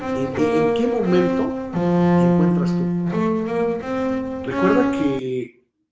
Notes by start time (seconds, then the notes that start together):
0.00 C4
0.36 A#3
1.05 C4
1.73 F3
3.12 A3
3.47 A#3
3.81 C4
4.50 C#4